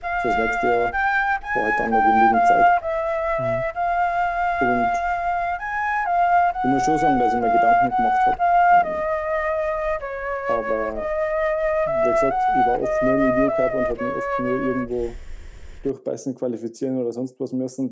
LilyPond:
\new Staff \with { instrumentName = "flute" } { \time 4/4 \tempo 4 = 129 f''2 g''4 gis''4 | g''4 f''4 e''2 | f''1 | gis''4 f''4 fis''2 |
f''4 fis''4 f''4 dis''4~ | dis''4. cis''2 dis''8~ | dis''4. e''4 fis''4 dis''8~ | dis''4 e''8 dis''8 cis''2 | }